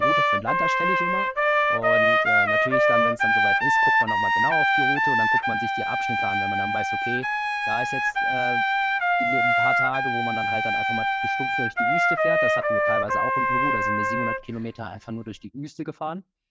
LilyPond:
\new Staff \with { instrumentName = "trumpet" } { \time 4/4 \tempo 4 = 133 d''4 c''2 d''4 | dis''4 f''8 dis''8 d''4 g''4 | a''4 ais''4 g''4 a''4 | g''1 |
gis''2 g''2 | f''2 g''2~ | g''2 f''4 dis''4 | d''4 c''2. | }